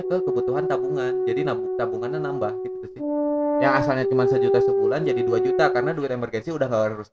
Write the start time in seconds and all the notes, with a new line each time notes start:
0.00 F#4
2.98 D4
3.99 G4
4.97 F#4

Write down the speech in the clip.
ke kebutuhan tabungan. Jadi nabung tabungannya nambah gitu sih. Yang asalnya cuma sejuta sebulan jadi 2 juta karena duit emergensi udah nggak harus